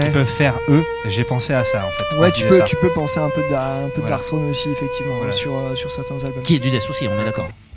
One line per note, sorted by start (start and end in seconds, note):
0.00 1.49 A#4
1.52 1.79 C5
1.79 2.39 D5
2.39 2.68 C5
2.68 2.98 B4
3.00 3.60 C5
3.60 6.59 B4
6.59 7.49 C5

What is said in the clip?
qu'ils peuvent faire eux. J'ai pensé à ça en fait. Ouais, je tu peux, ça. tu peux penser un peu de, un peu de Voilà. Dark Throne aussi, effectivement, Voilà. hein, sur, euh, sur certains albums. Qui est du death aussi, on est d'accord.